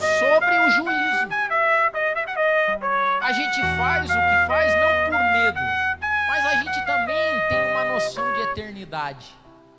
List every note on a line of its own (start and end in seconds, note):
0.00 0.40 D#5
0.40 0.83 F5
0.85 1.28 F#5
1.29 1.49 G#5
1.49 1.92 E5
1.93 2.14 D#5
2.14 2.25 E5
2.27 2.36 F#5
2.36 2.79 D#5
2.81 3.20 C#5
3.20 4.06 F#5
4.08 4.48 F5
4.48 5.11 D#5
5.11 5.54 F5
5.54 5.97 F#5
6.01 6.65 G#5
6.65 6.86 F#5
6.86 7.06 F5
7.06 8.14 D#5
8.16 8.59 C#5